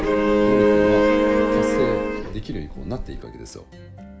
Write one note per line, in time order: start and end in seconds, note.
0.00 1.09 G#3
0.00 2.22 G#3
0.00 2.22 D#4
0.00 2.22 C5
1.09 2.18 A#3